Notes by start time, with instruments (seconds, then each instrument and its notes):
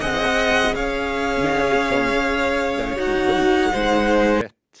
0.00 cello C4, viola G#4, violin D#5 F#5
0.74 cello C#4, violin C#5 F5
2.95 cello D#4, viola F#4, violin F#5
3.70 cello G#3, viola D#4, violin C5